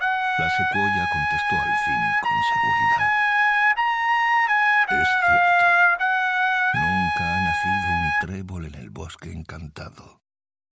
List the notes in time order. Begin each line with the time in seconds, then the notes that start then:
0.00 F#5
0.73 G#5
2.24 A#5
2.99 G#5
3.76 A#5
4.48 G#5
4.88 F#5
5.22 F5
5.99 F#5
6.73 G#5